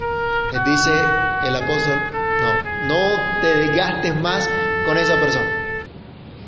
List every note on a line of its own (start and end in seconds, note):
0.00 0.53 A#4
0.53 1.59 F#4
1.59 2.12 G#4
2.12 2.64 A4
2.64 4.23 G#4
4.25 5.85 A4